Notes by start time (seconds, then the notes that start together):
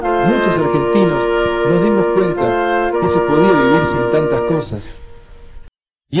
0.00 A3 F4 C5 F5
0.29 D#5
0.58 A#3 A#4 D5
2.35 A3 C5 F5
2.90 A#3 A#4 D5